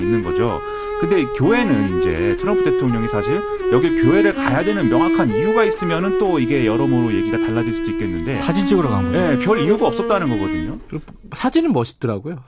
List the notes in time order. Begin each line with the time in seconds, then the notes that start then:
0.00 F4
0.23 F#4
0.48 G#4
1.43 C#4
1.89 F#4
2.17 F4
2.38 F#4
2.89 G#4
3.59 F#4
3.85 E4
4.33 C#4
4.60 D#4
4.79 E4
5.28 A4
5.77 G#4
6.00 F#4
6.26 E4
8.31 C#4
8.81 B3
9.54 A#3
9.64 G#3
9.79 A#3
10.25 D#4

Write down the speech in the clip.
있는 거죠. 근데 교회는 이제 트럼프 대통령이 사실 여기 교회를 가야 되는 명확한 이유가 있으면은 또 이게 여러모로 얘기가 달라질 수도 있겠는데 사진 찍으러 간 거죠. 네, 별 이유가 없었다는 거거든요. 사진은 멋있더라고요.